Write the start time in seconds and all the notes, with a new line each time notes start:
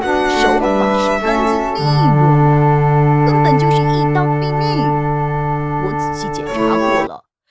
0.00 B3 D4 F#4 F#5
0.34 A3
0.59 G3 B4 E5
1.20 A3 C#4 A4
1.78 D3 D4 F#5
6.46 A3 E4 C#5
6.79 G4